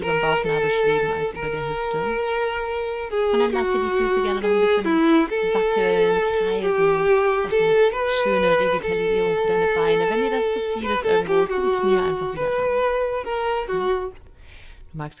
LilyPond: \new Staff \with { instrumentName = "violin" } { \time 4/4 \tempo 4 = 136 ais'4 a'2 ais'4~ | ais'2. gis'4 | fis'2 gis'4 e'4 | a'2. g'4~ |
g'4 a'4 b'2 | a'1~ | a'8 b'8 a'8 g'8 fis'2 | b'2 ais'4 fis'4 | }